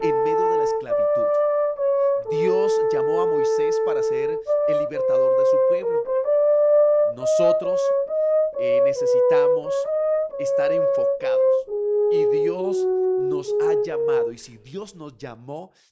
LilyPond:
\new Staff \with { instrumentName = "horn" } { \time 4/4 \tempo 4 = 134 a'2 d''2 | cis''4 a'2.~ | a'2 d''4 c''4~ | c''4 ais'8 c''8 d''2 |
dis''4 cis''4 dis''4 cis''4 | b'4. cis''8 dis''4 cis''4~ | cis''4 c''4 gis'2 | fis'2 gis'4 ais'4 | }